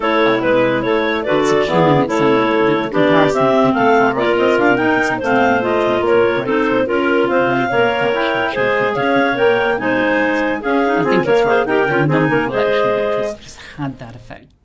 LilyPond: <<
  \new Staff \with { instrumentName = "clarinet" } { \time 4/4 \tempo 4 = 144 cis''4 b'4 cis''4 d''4~ | d''4 cis''2 d''4 | e''4 f''4 d''8 dis''8 f''8 g''8~ | g''8 f''4 dis''4 cis''4 c''8~ |
c''8 ais'4 f''2 g''8~ | g''8 gis''4 f''4 g''4 gis''8~ | gis''4. f''4 gis''8 f''4 | g''4 gis''4 dis''2 | }
  \new Staff \with { instrumentName = "clarinet" } { \time 4/4 a'4 b'4 a'8 cis''8 b'8 a'8 | gis'4 a'2 g'4~ | g'4 a'4 ais'2~ | ais'8 c''2 ais'4 a'8~ |
a'8 ais'4 c''4 cis''4.~ | cis''8 c''4 cis''2 c''8~ | c''4. gis'4. cis''8 c''8 | ais'4 gis'8 ais'8 c''2 | }
  \new Staff \with { instrumentName = "clarinet" } { \time 4/4 e'2. fis'4 | b4 e'2 d'4 | c'2 f'4. dis'8~ | dis'8 c'4 f'2 dis'8~ |
dis'8 f'2 ais'4.~ | ais'8 gis'2 ais'4 dis'8~ | dis'4. cis'8 dis'8 f'8 ais'8 gis'8 | g'8 f'8 dis'4 gis'2 | }
  \new Staff \with { instrumentName = "bassoon" } { \time 4/4 a4 gis4 a4 d4 | e4 a2 b4 | c'4 a4 ais8 c'8 d'8 dis'8~ | dis'8 a2 ais4 c'8~ |
c'8 cis'4 c'4 ais4 e'8~ | e'8 gis4 cis'4 ais4 gis8~ | gis4. cis'4 c'8 ais4 | dis'8 cis'8 c'8 ais8 gis2 | }
>>